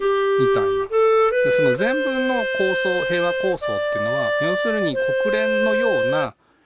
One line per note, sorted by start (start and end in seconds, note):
0.00 0.88 G4
0.89 1.31 A4
1.31 1.76 B4
1.77 3.56 C5
3.60 4.93 D5
4.93 6.27 C5